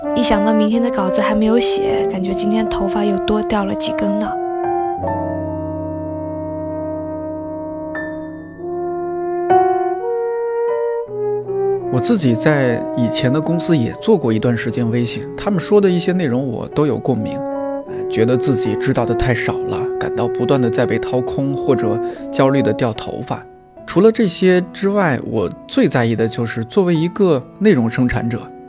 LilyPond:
\new Staff \with { instrumentName = "horn" } { \time 4/4 \tempo 4 = 84 d'4 c'4 g'4 f'4~ | f'4 dis'4 f'4 dis'4~ | dis'1 | f'2 ais'4. gis'8 |
g'8 f'8 dis'2~ dis'8 gis'8~ | gis'1 | cis'4 fis'4. f'8 fis'4~ | fis'2 f'4 cis'4 | }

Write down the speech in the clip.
一想到明天的稿子还没有写，感觉今天头发又多掉了几根呢。我自己在以前的公司也做过一段时间微信，他们说的一些内容我都有共鸣，呃，觉得自己知道的太少了，感到不断的在被掏空，或者焦虑的掉头发。除了这些之外，我最在意的就是作为一个内容生产者，